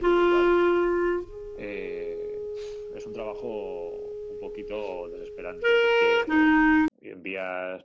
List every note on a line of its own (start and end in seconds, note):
0.01 1.24 F4
1.24 5.62 G#4
5.62 6.24 A#4
6.27 6.88 D#4